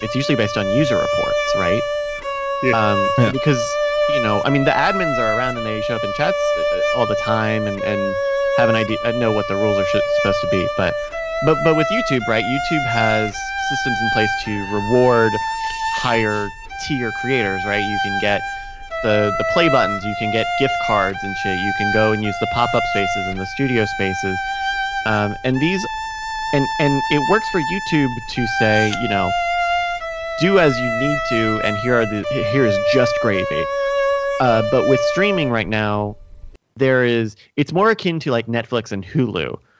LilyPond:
\new Staff \with { instrumentName = "violin" } { \time 4/4 \tempo 4 = 54 d''2 cis''4 d''4 | e''4 d''2 cis''4 | d''2 e''4 f''4 | g''4 a''2 g''4~ |
g''4 e''4 f''4 g''4 | f''4 g''2 a''4~ | a''4. g''8 f''4 e''4~ | e''4 d''4 cis''4 d''4 | }